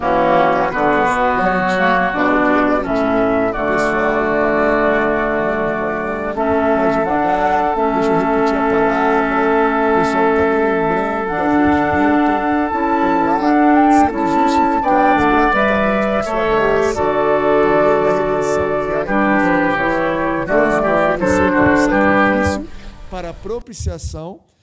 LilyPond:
<<
  \new Staff \with { instrumentName = "flute" } { \time 4/4 \tempo 4 = 85 fis'4 b'4 cis''4 d''4 | e''4 d''2.~ | d''4 e''4 fis''4 e''4~ | e''1 |
fis''2 a''4 fis''8 g''8 | a''4 g''8 fis''8 e''2 | d''2. b'4 | cis''4 d''4 c''4 b'4 | }
  \new Staff \with { instrumentName = "oboe" } { \time 4/4 cis'4 fis'2. | a'4 fis'2.~ | fis'4 a'2.~ | a'1~ |
a'1~ | a'4 d''2 cis''4 | a'2. g'4~ | g'4 fis'8 g'8 a'8 fis'8 g'4 | }
  \new Staff \with { instrumentName = "clarinet" } { \time 4/4 ais4 b4. ais8 d'4 | cis'4 a2.~ | a4 cis'4 d'4 cis'4~ | cis'1 |
d'2 e'4 d'4 | e'4 d'4 b'4 a'8 g'8 | fis'2. d'4 | e'4 a4 d'2 | }
  \new Staff \with { instrumentName = "bassoon" } { \time 4/4 e4 d8 b,8 fis4 b,4 | a,4 d2.~ | d4 a4 d'4 a4~ | a1 |
d'2 cis'4 d'4 | cis'4 b8 a8 g4 a4 | d2. g8 f8 | e4 d8 e8 fis8 d8 g4 | }
>>